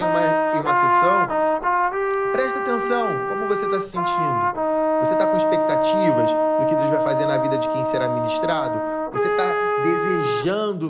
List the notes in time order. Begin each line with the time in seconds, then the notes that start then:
0.00 D#4
0.66 F4
1.28 D#4
1.63 F4
1.92 G4
3.95 F4
4.54 D#4
9.14 G#4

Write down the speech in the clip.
em uma, em uma sessão, preste atenção como você está se sentindo. Você está com expectativas do que Deus vai fazer na vida de quem será ministrado? Você está desejando